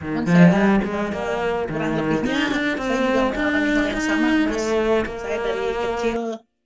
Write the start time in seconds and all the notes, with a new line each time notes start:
0.01 D#3
0.26 F3
0.52 G3
0.84 G#3
1.12 A#3
1.69 D#3
2.25 D#4
2.51 D4
2.77 C4
3.35 D4
3.93 D#4
4.49 A3
5.05 A#3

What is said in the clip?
Cuman saya uh, kurang lebihnya saya juga mengalami hal yang sama Mas. Saya dari kecil